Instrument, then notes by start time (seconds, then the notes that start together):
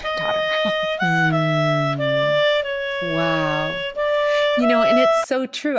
clarinet
0.03 D#5
0.98 F#5
1.31 E5
1.98 D5
2.63 C#5
3.95 D5
4.61 E5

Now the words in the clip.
daughter. mm. Wow. You know, and it's so true.